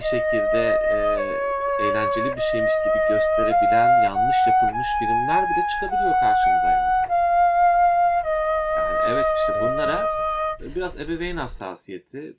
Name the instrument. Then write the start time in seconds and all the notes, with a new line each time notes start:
flute
0.00 D#5
1.17 C#5
2.35 D#5
3.50 F5
4.12 F#5
4.72 G#5
5.89 F#5
7.08 F5
8.23 D#5